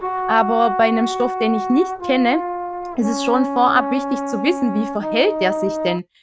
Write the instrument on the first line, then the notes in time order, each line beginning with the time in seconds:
trombone
0.00 F#4
1.99 F4
2.99 C#4
4.99 D#4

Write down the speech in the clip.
Aber bei einem Stoff, den ich nicht kenne, ist es schon vorab wichtig zu wissen, wie verhält der sich denn?